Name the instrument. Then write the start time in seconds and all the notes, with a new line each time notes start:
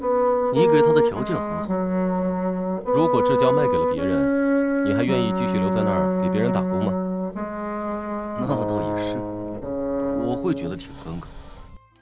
bassoon
0.00 B3
0.54 A#3
1.14 G#3
1.67 F#3
2.84 B3
3.95 C#4
5.06 F#3
7.34 G#3
8.45 G#2
9.61 C#3